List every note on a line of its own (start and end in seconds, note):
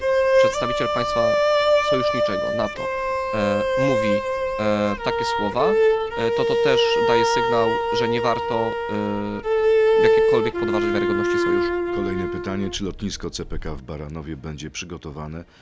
0.00 0.53 C5
0.53 2.75 D5
2.76 4.97 C5
4.97 5.53 A#4
5.57 6.10 A4
6.10 9.42 A#4
9.42 10.52 A4
10.52 12.74 F4